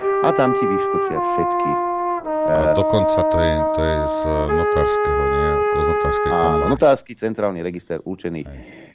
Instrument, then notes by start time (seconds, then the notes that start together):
trombone
0.00 G4
1.13 F4
2.24 D#4
4.48 G#4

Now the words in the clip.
a tam ti vyskočia všetky A eh, dokonca to je, to je z notárskeho, nie? Z notárskej Áno, komory. notársky centrálny register určených e,